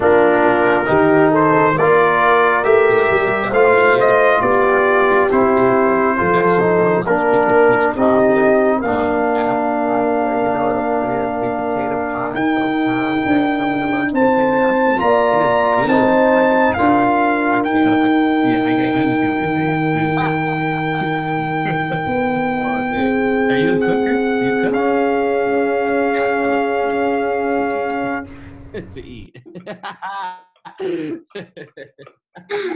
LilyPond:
<<
  \new Staff \with { instrumentName = "trumpet" } { \time 4/4 \tempo 4 = 68 ais'4. c''8 d''4 e''4 | f''8 dis''8 d''4 c''2 | ais'4 dis''4 f''2~ | f''2 g''2 |
a''4 ais''4 a''4 f''4 | g''1~ | g''2. fis''4 | f''1 | }
  \new Staff \with { instrumentName = "horn" } { \time 4/4 f'4 g'8 a'8 ais'2 | c''4 g'2 a'4 | ais'4 g'4 ais'2~ | ais'1 |
c''4 d''4 c''4 ais'4~ | ais'1~ | ais'2 gis'2~ | gis'1 | }
  \new Staff \with { instrumentName = "trombone" } { \time 4/4 d'4 dis'4 f'4 g'4 | f'2 e'4 f'8 dis'8 | d'4 dis'4 d'2~ | d'2 dis'2~ |
dis'4 f'4 dis'4 f'4 | dis'1~ | dis'1 | cis'1 | }
  \new Staff \with { instrumentName = "tuba" } { \time 4/4 ais4 dis4 ais4 a8 g8 | a4 b4 c'4 f4 | ais4 c'4 ais2~ | ais2 dis'4 d'4 |
c'4 ais4 c'4 d'4 | dis'2 dis2~ | dis4 b4 c'2 | cis'1 | }
>>